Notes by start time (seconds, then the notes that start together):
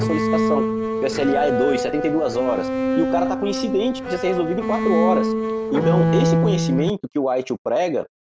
0.00 A3
1.17 B3
2.33 C4
4.04 B3
4.60 A3
5.78 E3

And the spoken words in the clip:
solicitação. O SLA é 2, 72 horas. E o cara tá com um incidente que precisa ser resolvido em 4 horas. Então, esse conhecimento que o ITIL prega,